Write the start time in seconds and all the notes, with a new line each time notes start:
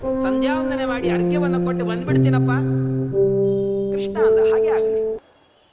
0.02 C4
1.02 F3
2.08 C3
3.11 G3
4.14 A3